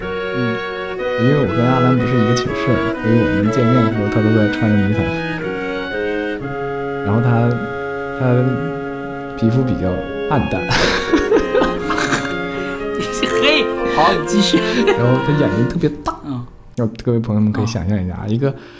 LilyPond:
<<
  \new Staff \with { instrumentName = "oboe" } { \time 4/4 \tempo 4 = 122 cis''2 dis''4 e''4 | dis''4 cis''4 b'4 e''4 | fis''2 gis''4 fis''4~ | fis''4 f''2.~ |
f''1~ | f''4 gis''4 cis''4 dis''4 | f''2 dis''2 | d''4 c''4 ais'2 | }
  \new Staff \with { instrumentName = "clarinet" } { \time 4/4 ais'2 b'2~ | b'4 gis'8 ais'8 b'4 a'4 | fis'4 b'2 ais'4 | c''4 gis'2.~ |
gis'1 | cis''4. b'8 ais'4 gis'4~ | gis'2~ gis'8. fis'16 f'4~ | f'2~ f'8 e'8 f'4 | }
  \new Staff \with { instrumentName = "cello" } { \time 4/4 fis'2. gis'4 | fis'4 e'4 dis'4 e'4 | dis'2 e'8 dis'8 cis'4 | dis'4 cis'2.~ |
cis'1~ | cis'2 fis'4 c'4 | cis'2~ cis'8 c'4.~ | c'8 ais4 a8 ais8 c'8 d'4 | }
  \new Staff \with { instrumentName = "tuba" } { \time 4/4 fis2 b4 e4 | b4 cis'4 b4 cis'4 | dis'4 b4 e4 fis4 | gis4 cis2.~ |
cis2. cis'8 c'8 | ais8 gis8 fis8 f8 fis8 gis8 fis8 f8 | dis8 cis8 f8 fis8 gis4 a4 | ais4 f4 g4 f4 | }
>>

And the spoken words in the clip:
嗯，因为我跟阿兰不是一个寝室的，所以我们见面的时候他都在穿着迷彩服。然后他他皮肤比较暗淡，你嘿，好，你继续。然后他眼睛特别大。嗯，要各位朋友们可以想象一下，一个